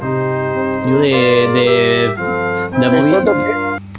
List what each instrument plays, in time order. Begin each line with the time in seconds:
0.00 tuba C3, trombone D#4, horn G4, trumpet C5
0.54 tuba C4
0.82 horn A4
1.10 tuba A#3, trombone F4, horn A#4, trumpet D5
1.37 tuba G#3
1.64 tuba G3, trombone G4, trumpet E5
2.16 tuba F3, trombone C4, horn A4, trumpet F5
2.70 tuba C4, trombone E4, horn C5, trumpet G5
3.24 tuba D4, trombone F4, trumpet F5
3.50 horn A#4